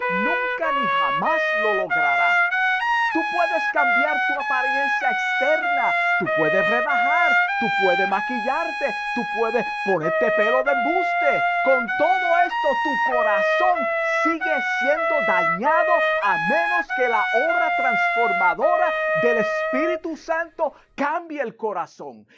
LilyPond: \new Staff \with { instrumentName = "trumpet" } { \time 4/4 \tempo 4 = 96 b'4 cis''4 dis''4 f''4 | fis''8 ais''8 gis''4 f''8 fis''8 gis''4 | fis''4 f''4 dis''4 f''4 | g''4 gis''2. |
dis''4 f''2 fis''4 | ais''4 dis''4 e''4 fis''4 | e''4 dis''4 gis''4 fis''4 | f''4.~ f''16 dis''2~ dis''16 | }